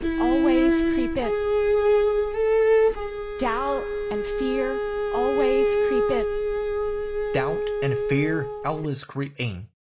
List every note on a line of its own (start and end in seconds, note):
0.02 1.20 E4
1.21 2.34 G#4
2.34 2.93 A4
2.95 8.83 G#4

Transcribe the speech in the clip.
always creep in. Doubt and fear always creep in. Doubt and fear always creep in.